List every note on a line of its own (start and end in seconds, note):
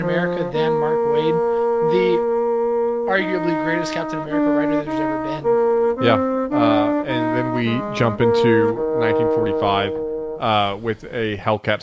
0.00 0.52 F3
0.52 3.16 A#3
3.17 4.28 D#4
4.29 4.84 D4
4.85 5.40 D#4
5.43 5.95 A#3
5.95 6.49 C4
6.49 7.05 D4
7.07 7.63 D#4
7.64 8.18 G#3
8.18 8.73 A#3
8.74 10.41 D#3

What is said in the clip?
America than Mark Wade, the arguably greatest Captain America writer there's ever been. Yeah. Uh, and then we jump into 1945 uh, with a Hellcat